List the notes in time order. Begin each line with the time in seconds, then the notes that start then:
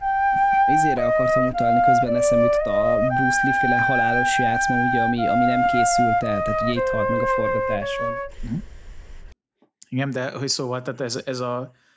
0.00 G5
0.97 D#5
1.52 F5
2.05 D5
2.58 D#5
3.09 G5
5.17 F5
6.21 D#5
6.75 C5
7.79 C#5